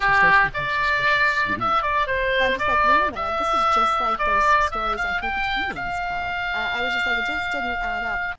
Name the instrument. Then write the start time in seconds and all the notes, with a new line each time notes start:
oboe
0.00 G4
0.54 D5
1.59 E5
1.82 D5
2.07 C5
2.58 D5
3.15 E5
4.18 D5
4.71 E5
4.96 F5
5.21 G5
5.75 F5